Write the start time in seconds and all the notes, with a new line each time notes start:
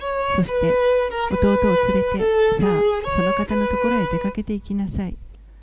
0.00 C#5
0.47 B4
1.10 A#4
1.31 B4
2.18 A4
2.60 G#4
3.03 C#5
3.49 B4